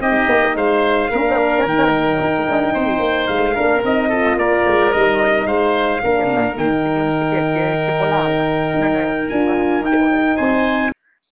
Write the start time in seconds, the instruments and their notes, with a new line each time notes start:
0.00 tuba C4, horn D#4, oboe G4, trumpet D#5
0.28 tuba A#3
0.55 tuba G#3, oboe C5, trumpet F5
1.09 tuba A#3, horn D4, oboe A#4
1.64 tuba D#3, horn D#4, trumpet G5
2.19 tuba D#4
2.47 tuba D4
2.73 tuba C4, oboe C5
2.99 tuba A#3
3.27 tuba G#3, trumpet F5
3.54 tuba A#3, horn D4, oboe A#4
3.83 tuba C4, horn D#4, trumpet D#5
4.08 horn F4, oboe A4
4.36 tuba A#3, oboe A#4, trumpet D5
4.66 tuba G#3
4.92 tuba G3, horn D#4, trumpet D#5
5.46 tuba G#3, oboe C5, trumpet F5
6.03 tuba A#3, horn D4, oboe A#4
6.55 tuba D#3, horn D#4, trumpet G5
8.74 tuba D#4
9.29 tuba D4, horn F4, trumpet G#5
9.80 tuba D#4, horn D#4, trumpet G5
10.36 tuba C4, oboe C5, trumpet G#5